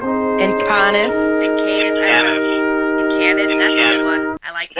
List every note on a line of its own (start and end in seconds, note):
0.00 0.55 C4
0.00 4.37 D#4
0.00 2.20 G#4
0.00 1.08 C5
0.55 1.09 C#4
1.08 4.36 D#4
1.08 4.35 A#4
2.22 4.37 G4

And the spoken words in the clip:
And Canis. and Canis. I don't know. And Canis, And that's a good one. I like that.